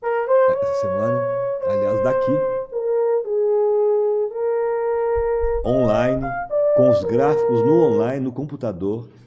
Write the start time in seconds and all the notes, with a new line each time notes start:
0.02 A#4
0.27 C5
0.54 C#5
1.60 C5
2.72 A#4
3.24 G#4
4.30 A#4
5.64 D#5
6.21 F5
6.50 D5
7.03 A#4